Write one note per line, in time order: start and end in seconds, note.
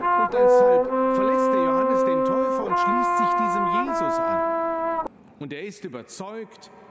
0.00 0.30 F4
0.31 0.87 B3
0.87 2.66 C4
2.69 3.86 F4
3.86 5.05 E4